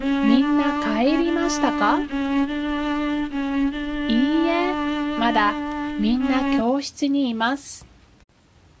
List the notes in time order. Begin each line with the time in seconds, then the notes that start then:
0.00 C#4
0.39 D4
1.05 C#4
1.25 D4
2.09 C#4
2.47 D4
3.30 C#4
3.71 D4
6.20 C#4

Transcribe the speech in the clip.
うみんな帰りましたか？いいえまだみんな教室にいます。